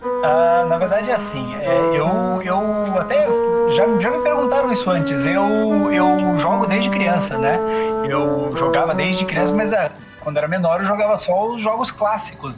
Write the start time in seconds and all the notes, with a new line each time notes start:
0.02 B3
0.79 G#3
1.65 E3
2.03 F#3
2.44 G#3
3.24 A#3
4.03 B3
4.86 C#4
5.69 D4
6.47 G3
7.30 A3
8.10 D3
8.51 E3
8.90 F#3
9.33 D3